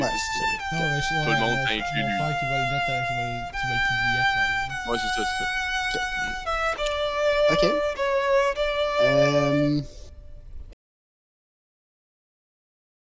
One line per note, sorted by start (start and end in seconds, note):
0.00 0.59 A5
0.59 1.76 G5
1.79 3.52 F5
3.52 4.69 G5
4.69 6.45 F#5
6.45 6.74 E5
6.77 7.95 D5
7.96 8.55 C#5
8.55 9.73 D5